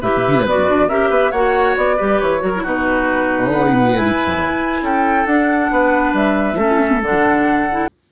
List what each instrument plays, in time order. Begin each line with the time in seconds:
0.00 bassoon E4, clarinet G4, oboe B4, flute E5
0.45 bassoon B3, clarinet F#4, flute D5
0.68 bassoon D4
0.88 bassoon C#4, clarinet G4, oboe A#4, flute E5
1.09 bassoon B3, oboe B4
1.31 bassoon A#3, clarinet F#4, oboe C#5, flute F#5
1.77 bassoon B3, flute D5
1.96 bassoon G3, clarinet G4, oboe B4
2.20 bassoon E3, flute C#5
2.39 bassoon F#3, clarinet F#4, oboe A#4
2.55 clarinet E4
2.62 bassoon B2, clarinet D#4, oboe F#4, flute B4
3.50 bassoon B3, oboe B4, flute F#5
3.95 bassoon E4, clarinet E4, flute G#5
4.81 bassoon C#4, oboe A4, flute G5
5.25 bassoon D4, clarinet D4, flute F#5
5.70 bassoon B3, oboe B4
6.13 bassoon G3, flute E5
6.55 bassoon A3, clarinet C#4, oboe A4
7.02 bassoon D3, clarinet D4, flute F#5
7.71 clarinet E4